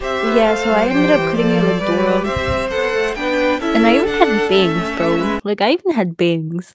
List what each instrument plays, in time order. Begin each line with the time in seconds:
0.00 cello C4, viola G4, violin C5 E5
0.23 cello B3
0.44 cello A3, viola A4, violin F5
0.70 cello G3
0.89 cello F3, viola G4, violin G5
1.14 cello E3
1.34 cello F3, viola A4, violin D5
1.78 cello G3, viola G4, violin B4
2.23 cello C4, violin C5 E5
2.69 cello B3, viola A4, violin F#5
2.94 cello A3
3.14 cello B3, viola D4, violin B4 G5
3.59 cello C#4, viola E4, violin A4 E5
4.04 viola D4, cello D4, violin F#5
4.50 cello A3, viola C#4, violin E5
5.18 cello G#3, violin B4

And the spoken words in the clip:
But yeah, so I ended up cutting it like Dora. And I even had bangs, bro. Like I even had bangs.